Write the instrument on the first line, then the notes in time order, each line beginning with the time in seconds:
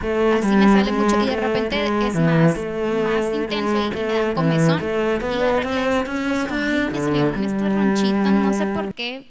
cello
0.02 A3
0.42 G3
0.85 G#3
1.28 A3
1.72 G#3
2.14 E3
2.55 A3
3.48 G#3
3.94 A3
4.36 E3
4.80 A3
5.20 B3
5.63 C4
6.06 C#4
6.49 D4
6.91 D3
7.35 G3